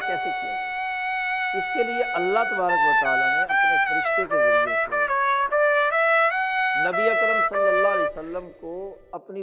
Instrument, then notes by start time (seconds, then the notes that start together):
trumpet
0.00 F#5
2.68 A5
3.04 F#5
3.48 G5
3.86 F#5
4.04 E5
4.30 D5
4.66 E5
4.91 D5
5.07 C#5
5.51 D5
5.91 E5
6.30 F#5
6.92 E5
7.53 D5